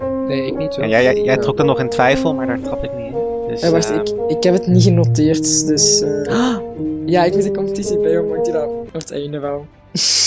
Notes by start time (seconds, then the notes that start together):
0.00 C4
0.55 C#4
1.02 G#3
1.57 A#3
2.09 C4
2.63 C#4
3.12 A#3
3.66 G#3
4.18 A#3
4.69 A#2
5.23 D#3
5.75 G#3
6.26 A#3
6.75 D#3
7.29 G3
7.84 G#3
8.34 A#3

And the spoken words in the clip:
Nee, ik niet zo. En jij, jij, jij Ja. trok er nog in twijfel, maar daar trap ik niet in. Dus, Eh, wacht, ehm, ik, ik heb het niet genoteerd, dus... eh, Ja, ik moet de competitie bijhouden, maar ik doe dat op het einde wel.